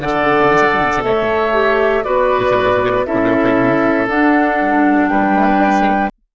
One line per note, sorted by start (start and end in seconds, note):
0.00 1.03 D3
0.00 1.52 A4
0.00 1.03 D5
0.00 1.02 F#5
1.03 2.04 A3
1.03 2.04 C#5
1.03 2.03 E5
1.52 2.03 G4
2.03 3.06 B3
2.03 3.05 F#4
2.03 3.06 B4
2.03 3.05 D5
3.05 4.07 C#4
3.05 4.07 E4
3.05 5.10 A4
3.05 4.07 E5
4.07 5.09 D4
4.07 6.10 D4
4.07 5.08 F#5
5.08 6.10 G3
5.08 6.10 B4
5.08 6.09 G5